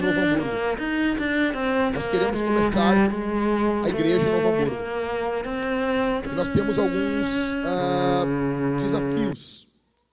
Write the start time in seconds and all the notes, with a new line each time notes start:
0.00 D4
0.38 A#3
0.78 D#4
1.18 D4
1.53 C4
1.95 A#3
2.33 G#3
2.73 G3
3.10 G#3
3.92 A3
4.66 A#3
5.44 C4
6.25 C#4
7.77 C#3